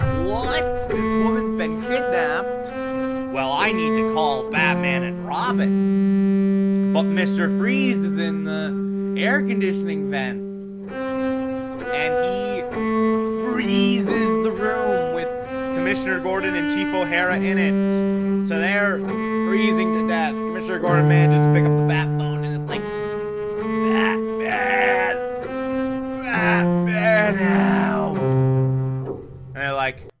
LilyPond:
\new Staff \with { instrumentName = "double bass" } { \time 4/4 \tempo 4 = 66 c'8 b8 a4 b4 c'4 | a4 f4 g2~ | g1 | c'4 b4 a4 g8 a8 |
b4 c'4 d'4 g4~ | g4 a2 d4~ | d4 gis4 a4 b4 | c'4 f4 g4 c4 | }